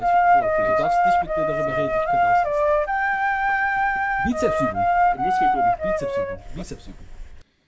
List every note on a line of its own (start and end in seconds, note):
0.00 0.41 F5
0.41 0.82 D#5
0.83 1.24 F5
1.26 2.06 D#5
2.06 2.44 F5
2.44 2.86 D5
2.86 4.31 G5
4.31 4.72 D#5
4.73 5.15 F5
5.16 5.55 F#5
5.55 5.76 F5
5.78 5.98 D#5
5.98 6.40 C#5